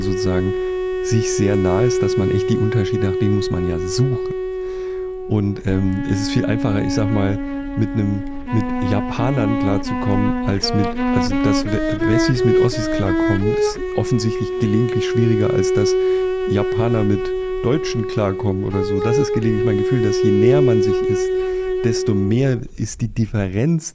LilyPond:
\new Staff \with { instrumentName = "viola" } { \time 4/4 \tempo 4 = 85 fis'1~ | fis'1 | cis'1 | b4 cis'4 b4 ais8 b8 |
cis'8 dis'8 e'8 fis'8 dis'8 e'8 gis'8 fis'8~ | fis'1~ | fis'2~ fis'8 gis'4 fis'8~ | fis'1 | }